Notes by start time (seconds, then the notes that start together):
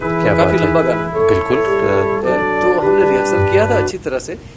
0.00 E3 E4 G#4 B4
1.12 A3 A4 C#5
1.65 G3
2.23 F#3 D4 D5
2.80 G3 G4 B4
3.35 G2
3.66 F#4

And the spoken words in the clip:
क्या काफ़ी है लंबा गाना है। बिल्कुल तो हमने रिहर्सल किया था अच्छी तरह से